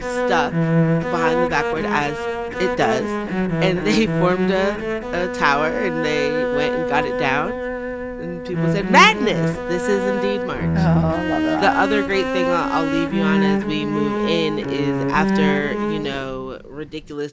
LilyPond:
\new Staff \with { instrumentName = "cello" } { \time 4/4 \tempo 4 = 119 b4 e4 b4 ais8 gis8 | ais4 b8 a8 gis8 fis8 e8 dis8 | e8 fis8 gis8 a8 b2~ | b1~ |
b4 e8 fis8 gis8 e8 b4~ | b4 e,4 dis'4 cis'4 | c'4 cis'4 g4 gis4~ | gis4 cis4 g4 gis4 | }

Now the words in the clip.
stuck behind the backboard, as it does, and they formed a, a tower and they went and got it down. And people said, Madness! This is indeed March. Oh, I love that. The other great thing I'll, I'll leave you on as we move in is after, you know, ridiculous